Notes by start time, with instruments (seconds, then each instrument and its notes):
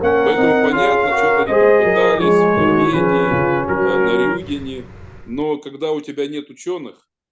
0.00 tuba A#3, trombone C#4, horn A#4, trumpet F#5
0.36 tuba C4, trombone D#4
0.71 tuba C#4, trombone F4, horn G#4, trumpet F5
1.10 trombone F#4, horn A#4
1.46 tuba G#3, trombone G#4, horn C5, trumpet D#5
1.83 tuba F#3, horn A#4
2.17 tuba F3, trombone G#3, horn G#4, trumpet C#5
2.56 tuba D#3, horn F#4
2.91 tuba F3, trombone C#4, horn G#4, trumpet B4
3.28 tuba C#3, horn F4
3.63 tuba F#3, horn F#4, trumpet A#4